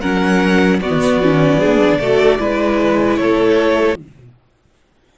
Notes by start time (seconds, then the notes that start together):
0.00 F#3 C#4 A#4 F#5
0.80 B3 F#4 D5
1.22 C#4
1.59 D4 G#4
1.99 A3 F#4 A4
2.38 G#3 E4 B4
3.16 A3 A4 C#5